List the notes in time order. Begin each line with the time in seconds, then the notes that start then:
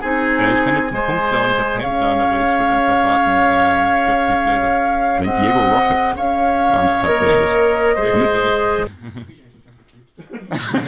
0.00 C4 D#4 G#4 G#5
0.88 G#3 G#4
0.94 C5
1.80 C#4 C#5 F5
5.23 C4 D#5 F#5
6.16 C#4 C#5 F5
7.03 A#3 A#4 D#5
7.95 G#3 G#4 C5